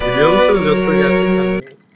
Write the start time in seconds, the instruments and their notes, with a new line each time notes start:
0.00 cello B3, viola F#4, violin B4 D5
0.54 cello F#3, violin A#4 C#5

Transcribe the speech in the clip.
Gülüyor musunuz yoksa gerçekten hani